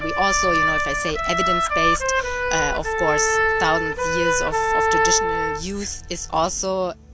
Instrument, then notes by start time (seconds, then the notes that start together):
oboe
0.00 D5
1.14 E5
1.69 D5
1.99 C5
2.23 B4
2.83 A4
3.97 B4
4.51 A4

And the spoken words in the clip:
We also, you know, if I say evidence-based, uh, of course, thousands years of, of traditional use is also